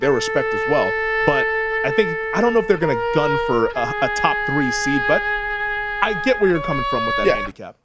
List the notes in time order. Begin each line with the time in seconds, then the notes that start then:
0.01 A4
2.80 A#4
3.73 G#4
6.53 C#5